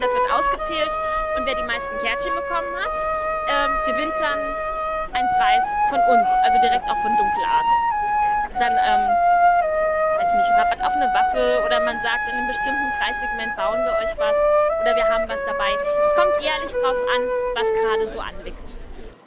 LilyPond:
\new Staff \with { instrumentName = "flute" } { \time 4/4 \tempo 4 = 106 b'8 cis''8 dis''2 cis''4~ | cis''4 dis''2.~ | dis''4 fis''4 gis''8 f''8 fis''4 | gis''4 ais''4 gis''4 fis''4 |
f''4 dis''4 f''4 fis''4 | dis''4 gis''2. | e''4 d''4 e''4 cis''4 | d''4 cis''8 b'4. a'4 | }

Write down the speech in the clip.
Das wird ausgezählt und wer die meisten Kärtchen bekommen hat, ähm, gewinnt dann einen Preis von uns, also direkt auch von Dunkelart. Das ist dann, ähm, weiß nicht, Rabatt auf eine Waffe oder man sagt, in einem bestimmten Preissegment bauen wir euch was oder wir haben was dabei. Es kommt jährlich drauf an, was gerade so anliegt.